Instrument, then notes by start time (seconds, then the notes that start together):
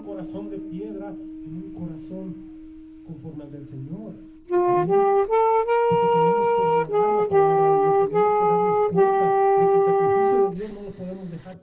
saxophone
0.00 D#4
4.46 F4
4.85 G4
5.27 A4
5.64 A#4
6.88 G#4
7.27 G4
8.09 G#4
8.92 G4